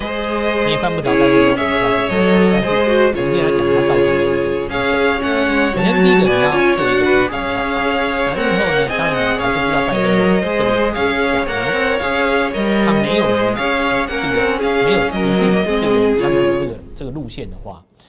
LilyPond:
<<
  \new Staff \with { instrumentName = "violin" } { \time 4/4 \tempo 4 = 115 dis''2 cis''4 e''4 | dis''2 cis''2~ | cis''4 f''4 fis''4 a''4 | gis''4 fis''4 f''2 |
fis''4 gis''8 fis''8 f''4 dis''4~ | dis''4 f''4 fis''4 f''4 | dis''2 f''4 fis''4 | f''4 dis''2 cis''4 | }
  \new Staff \with { instrumentName = "violin" } { \time 4/4 c''2 gis'4 cis''4~ | cis''4 c''4 gis'2~ | gis'4 cis''2. | d''8 cis''4 b'8 cis''2~ |
cis''4 dis''4 cis''2 | c''4 cis''2.~ | cis''4 c''4 cis''4 ais'4 | gis'4 ais'4 gis'2 | }
  \new Staff \with { instrumentName = "viola" } { \time 4/4 gis'2 e'4 gis'4 | a'4 gis'8 fis'8 f'2~ | f'4 gis'4 cis'4 fis'4~ | fis'8 f'8 fis'4 gis'2 |
ais'4 gis'2 ais'4 | gis'2 ais'4 gis'4 | ais'4 gis'2 cis'4~ | cis'4. c'16 ais16 c'4 f'4 | }
  \new Staff \with { instrumentName = "cello" } { \time 4/4 gis2 cis'2 | fis4 gis4 cis2~ | cis4 cis'4 a8 gis8 fis4 | b8 cis'8 d'4 cis'2 |
c'8 ais8 c'4 cis'4 fis4 | gis4 cis'4 ais8 c'8 cis'4 | g4 gis4 cis'4 ais8 c'8 | cis'4 fis4 gis4 cis4 | }
>>